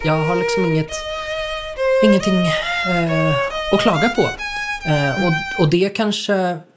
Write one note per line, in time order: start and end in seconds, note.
0.00 0.87 A#4
0.88 1.76 D#5
1.76 2.20 C5
2.20 2.62 D#5
2.62 3.05 F5
3.08 3.50 C#5
3.50 3.93 D#5
3.93 4.14 F5
4.14 4.36 F#5
4.38 4.80 G#5
4.80 5.68 G5